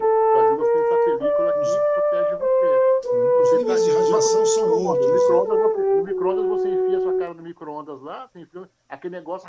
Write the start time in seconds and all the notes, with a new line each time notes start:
0.00 A4
0.59 A#4
1.21 D5
2.40 C5
3.03 B4
3.62 A4
4.85 B4
5.45 A4
5.74 G4
6.06 F#4